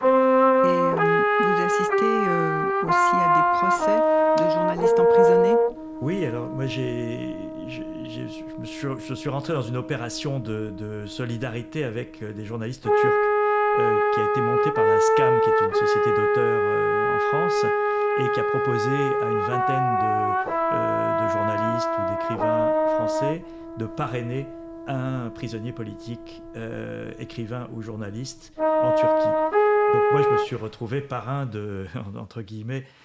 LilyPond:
\new Staff \with { instrumentName = "trombone" } { \time 4/4 \tempo 4 = 63 c'4 gis'4 g'4 f'4 | dis'4 ais4 dis'2~ | dis'1~ | dis'4. gis'2 a'8~ |
a'8 gis'2.~ gis'8~ | gis'8 fis'4 e'2 dis'8~ | dis'8 e'2.~ e'8~ | e'2 dis'4 gis'4 | }